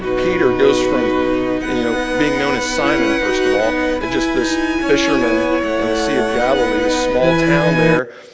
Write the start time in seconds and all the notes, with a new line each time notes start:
0.00 B2 D#4 F#4 B4
1.60 B3 B4 F#5
2.80 C#4 E4
3.19 D#4 F#4
3.59 B3 D#4
4.00 E4 G#5
4.38 D#4
4.81 C#4 C#5
5.21 B3
5.62 A3 F#5
6.39 B3 D#4 B4
7.21 E3 E4 G#5
7.62 D#4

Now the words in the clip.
Peter goes from, you know, being known as Simon, first of all, and just this fisherman in the Sea of Galilee, this small town there,